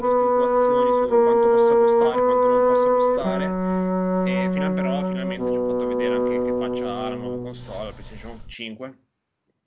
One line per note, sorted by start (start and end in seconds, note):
0.00 1.07 B3
1.09 2.11 A#3
2.11 3.19 B3
3.22 5.36 F#3
5.36 7.50 B2